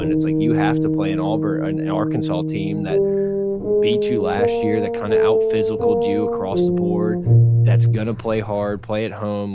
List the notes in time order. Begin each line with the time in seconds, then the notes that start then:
0.00 D#3
2.88 G3
3.63 G#3
4.35 A#3
5.06 A3
5.79 A#3
6.52 F3
7.25 A#2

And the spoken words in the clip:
And it's like you have to play an Auburn, an Arkansas team that beat you last year, that kind of out physicaled you across the board, that's gonna play hard, play at home.